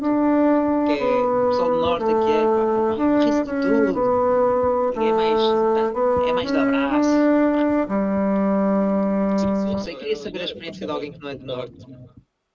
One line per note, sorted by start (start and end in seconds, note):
0.00 0.98 D4
0.98 1.96 B3
1.98 2.96 A3
2.96 3.45 D4
3.45 3.93 C#4
3.93 4.92 B3
4.95 5.93 A3
5.93 6.42 B3
6.42 6.89 C#4
6.89 7.87 D4
7.88 9.85 G3